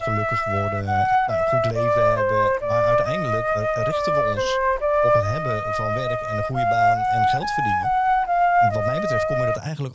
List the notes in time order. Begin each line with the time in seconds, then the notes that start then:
0.00 E5
0.85 F#5
1.28 E5
1.74 D5
2.16 C5
2.61 D5
3.04 D#5
3.91 D5
4.35 C5
4.80 D5
5.21 D#5
6.53 F5
6.95 F#5
7.40 G#5
7.82 F#5
8.26 F5
8.70 D#5